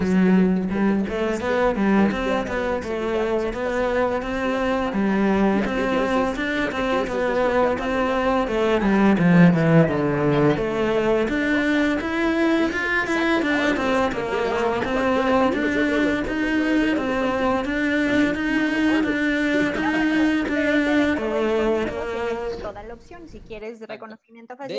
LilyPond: \new Staff \with { instrumentName = "cello" } { \time 4/4 \tempo 4 = 85 fis4 g8 a8 b8 g8 c'8 b8 | a4 b4 c'4 g4 | c'4 d'8 c'8 b4 c'4 | a8 g8 f8 e8 d4 a4 |
d'4 e'4 f'8 e'8 d'8 c'8 | ais4 c'4 d'4 dis'4 | c'4 d'4 dis'4 d'4 | dis'4 d'4 a4 ais4 | }